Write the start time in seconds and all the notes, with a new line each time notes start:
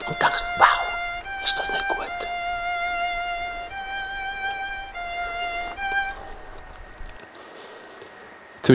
0.00 F5
1.23 G5
2.06 F5
3.69 G5
4.94 F5
5.75 G5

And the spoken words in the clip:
und denkst, wow, ist das nicht gut? Zum